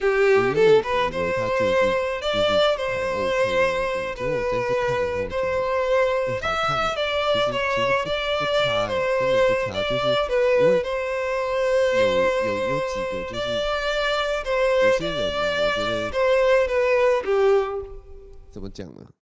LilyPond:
\new Staff \with { instrumentName = "violin" } { \time 4/4 \tempo 4 = 108 g'4 a'8 b'8 c''2 | d''4 c''2~ c''8 b'8~ | b'4. c''2 e''8~ | e''8 d''4 cis''4 d''4. |
c''4. d''4 b'4 c''8~ | c''1 | d''2 c''4 d''4~ | d''4 c''4 b'4 g'4 | }